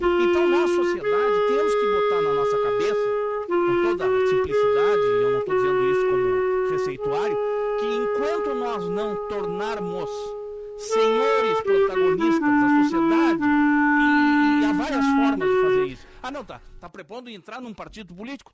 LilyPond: \new Staff \with { instrumentName = "clarinet" } { \time 4/4 \tempo 4 = 121 f'2 gis'2~ | gis'2. f'4 | fis'4 gis'2 fis'4~ | fis'2 gis'2~ |
gis'1~ | gis'2 a'4. g'8 | fis'8 e'8 d'4 e'4 d'4~ | d'2 cis'4 fis'4 | }